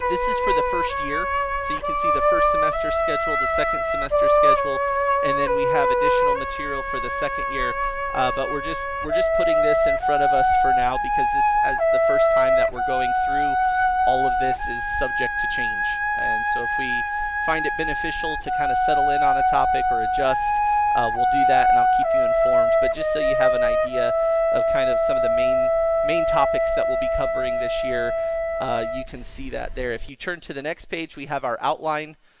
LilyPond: \new Staff \with { instrumentName = "flute" } { \time 4/4 \tempo 4 = 66 b'4 cis''4 d''4 e''4~ | e''8 d''8 cis''4 b'4 cis''4~ | cis''2 e''4 fis''4 | gis''4 e''4 fis''2 |
gis''1~ | gis''16 fis''2 gis''4 fis''8.~ | fis''16 e''4 dis''4 e''4.~ e''16~ | e''1 | }